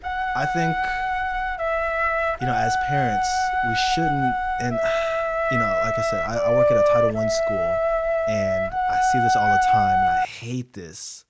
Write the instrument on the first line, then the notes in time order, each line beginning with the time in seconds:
flute
0.02 F#5
1.58 E5
2.39 F#5
4.70 E5
6.32 D5
7.13 E5
8.69 F#5